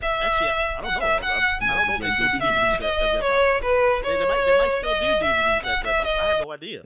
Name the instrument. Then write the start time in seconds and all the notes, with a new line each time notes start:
violin
0.02 E5
0.83 F#5
1.00 E5
1.22 F#5
1.60 G#5
2.01 F#5
2.40 E5
2.80 D#5
3.21 C#5
3.61 B4
4.03 C#5
4.83 D#5
5.22 E5
5.63 F#5
5.84 E5
6.04 D#5